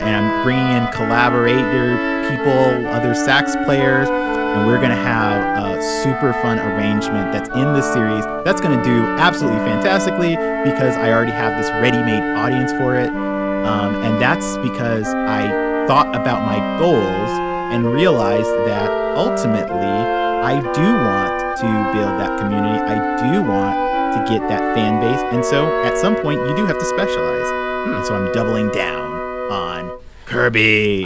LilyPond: <<
  \new Staff \with { instrumentName = "flute" } { \time 4/4 \tempo 4 = 64 e''2. fis''4~ | fis''4 e''8 fis''16 g''16 e''2 | d''2 e''2 | fis''2 d''2 |
dis''2 gis''4 d''4 | e''4 f''4 g''2 | fis''4 g''4 fis''4 e''4 | dis''1 | }
  \new Staff \with { instrumentName = "oboe" } { \time 4/4 b'4 a'2. | b'4. g'8 a'4. g'8 | fis'4 a'4 b'4 a'4~ | a'2 b'2 |
g'4 c''2 ais'4~ | ais'4 c''4 d''4 c''8 ais'8 | a'4 b'4 a'8 b'8 cis''4 | b'1 | }
  \new Staff \with { instrumentName = "clarinet" } { \time 4/4 e'8 b8 cis'8 d'8 e'8 cis'8 d'4~ | d'2~ d'8 b8 cis'4 | a4 d'2 cis'4 | d'1 |
c'8 d'8 c'4 f'2 | g'4 f'2 e'4 | d'4. e'8 fis'2~ | fis'1 | }
  \new Staff \with { instrumentName = "bassoon" } { \time 4/4 gis4 a8 b8 cis'8 a8 d'8 cis'8 | b8 a8 g8 e8 a4 a,4 | d4 fis4 g4 a4 | d2 g2 |
c'8 ais8 gis8 g8 f4 ais4 | a8 g8 a4 b4 c'4~ | c'4 b8 cis'8 d'4 ais4 | b1 | }
>>